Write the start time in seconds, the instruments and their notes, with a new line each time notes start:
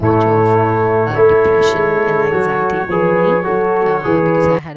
0.00 tuba A2, trombone A3, horn E4, trumpet C#5
1.14 tuba A3, trombone E4, horn A4
1.74 tuba G#3
2.30 tuba F#3, trombone F#4
2.87 tuba F3, trombone G#4, horn B4
3.43 tuba F#3, trombone F#4, horn A4
4.03 tuba E3, trombone G#4, horn B4